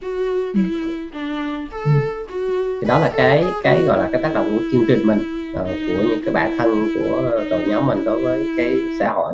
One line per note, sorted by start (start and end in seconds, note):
0.02 0.54 F#4
0.54 1.11 E4
1.12 1.69 D4
1.71 2.27 A4
2.28 2.85 F#4
2.85 3.11 B4
3.11 3.39 A4
3.41 3.64 G#4
3.64 3.92 F#4
3.94 5.64 E4
5.65 6.22 D#4
6.22 7.35 E4
7.36 7.92 D#4
7.95 9.06 E4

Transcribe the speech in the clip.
Ừ. ừ. thì đó là cái cái gọi là cái tác động của chương trình mình uh, của những cái bản thân của đội nhóm mình đối với cái xã hội